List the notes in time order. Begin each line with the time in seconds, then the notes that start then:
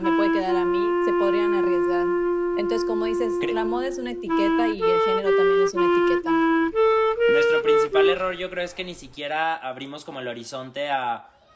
0.00 E4
0.43 F4
4.26 E4
4.78 A4
5.23 G4
5.73 F4
6.23 E4
6.72 A4
7.16 A#4
7.63 A4
7.91 G4